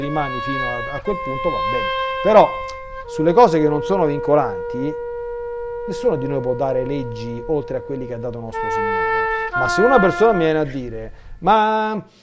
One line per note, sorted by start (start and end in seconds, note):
0.00 1.00 C#5
1.04 3.04 C5
3.04 8.52 A#4
8.52 9.51 A4
9.51 10.51 F4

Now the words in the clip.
rimani fino a, a quel punto va bene. Però sulle cose che non sono vincolanti, nessuno di noi può dare leggi oltre a quelli che ha dato nostro Signore. Ma se una persona mi viene a dire, ma